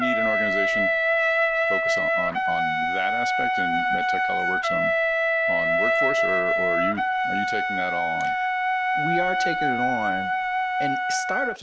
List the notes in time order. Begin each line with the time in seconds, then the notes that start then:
0.00 E5
2.34 F#5
4.63 E5
6.96 F#5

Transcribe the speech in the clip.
need an organization focus on, on on that aspect? And MedTech Color works on on workforce, or or are you are you taking that all on? We are taking it on, and startups